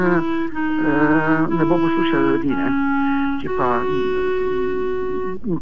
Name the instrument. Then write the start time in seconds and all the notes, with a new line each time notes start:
clarinet
0.00 E4
0.51 D#4
1.47 E4
2.45 C#4
3.44 F#4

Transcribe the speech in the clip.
eh, ne bo poslušala ljudi. Ne? Če pa, mm,